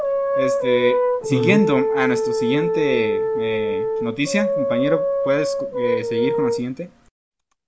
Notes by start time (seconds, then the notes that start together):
0.00 C#5
0.60 B4
1.21 A4
4.23 C#5
5.72 B4
6.00 A#4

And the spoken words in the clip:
Este, siguiendo a nuestro siguiente eh, noticia, compañero, ¿puedes eh, seguir con la siguiente?